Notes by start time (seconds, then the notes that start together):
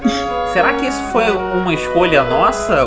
0.00 C#4 G#4 C#5 F5
0.27 B3
0.55 A#3 C#4 F#5
0.86 G#3
1.11 F#3 F#4 B4
1.37 A#4
1.69 B3 B4 D#5
2.24 A#3 G#4 E5
2.52 G#3